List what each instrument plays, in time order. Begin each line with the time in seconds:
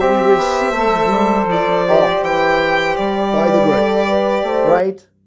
0.00 bassoon C4, saxophone G4, horn C5, violin E5
0.37 bassoon B3
0.71 bassoon A3, saxophone A4
1.10 bassoon G3
1.46 bassoon F3, violin D5
1.85 saxophone G4
2.22 bassoon E3, violin G5
2.96 bassoon G3, violin D5
3.33 horn B4
3.73 horn A4
4.07 horn B4
4.42 bassoon A3, horn C5